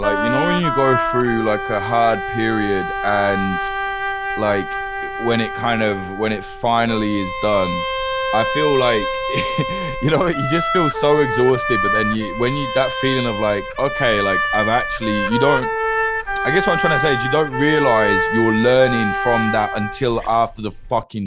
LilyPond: \new Staff \with { instrumentName = "oboe" } { \time 4/4 \tempo 4 = 96 d'4 e'4 g'2~ | g'1~ | g'2. c''4~ | c''1~ |
c''8 e''4 a'4 d''4 c''8~ | c''2 d''2 | c''8 ais'8 a'4 g'2 | a'2 g'2 | }